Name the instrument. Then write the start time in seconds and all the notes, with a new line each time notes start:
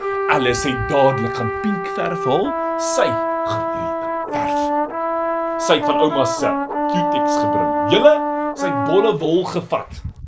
trombone
0.00 G4
2.44 E4
4.27 D4
4.90 E4
5.79 D4
6.09 E4
6.38 C#4
6.73 D4
8.56 C#4